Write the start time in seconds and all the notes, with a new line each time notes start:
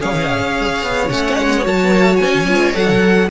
0.00 C#4 G#4 C#5 F5
0.82 B3
1.09 A3 C#4 F#5
1.37 G#3
1.61 F#3 F#4 A5
2.16 C#4 G#5
2.47 F4
2.74 F#3 A4 F#5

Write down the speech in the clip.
Caviar. eh, caviar. Dus kijk eens wat ik voor jou heb meegenomen. Nee.